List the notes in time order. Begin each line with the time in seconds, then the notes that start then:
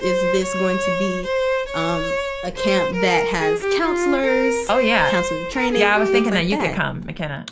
0.00 C5
0.41 C#5
1.23 C5
1.66 C#5
2.56 C5
2.92 A#4
3.39 G#4
3.61 G4
3.83 F4
4.22 A#4
4.67 C5
5.54 A#4
5.71 G#4
5.94 G4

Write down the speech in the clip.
Is this going to be um, a camp that has counselors? Oh yeah, counselor training. Yeah, I was thinking things that like you could come, McKenna.